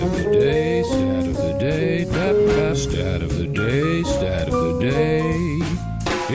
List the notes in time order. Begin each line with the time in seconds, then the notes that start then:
0.00 F#3
0.24 G#3
0.46 A#3
0.88 C4
1.34 C#4
1.78 F#3
2.23 G#3
2.68 C#3
4.04 C#4
4.49 B3
4.94 A#3